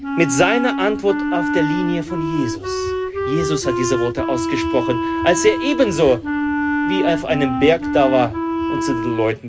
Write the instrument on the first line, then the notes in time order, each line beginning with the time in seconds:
clarinet
0.00 C#4
1.03 D4
2.05 E4
2.60 F#4
3.12 G4
3.61 F4
4.14 E4
6.21 D4
7.25 C4
7.77 D4
8.30 E4